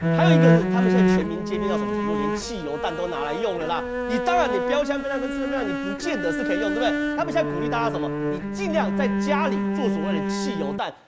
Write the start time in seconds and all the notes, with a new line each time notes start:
0.01 E3
0.61 F#3
1.22 G#3
2.41 A#3
3.62 B3
4.79 C#4
6.00 D4
7.19 D3
8.40 G3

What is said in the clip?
还有一个是，他们现在全民皆兵到什么程度，连汽油弹都拿来用了啦。你当然，你标枪飞弹跟刺针飞弹，你不见得是可以用，对不对？他们现在鼓励大家什么？你尽量在家里做所谓的汽油弹。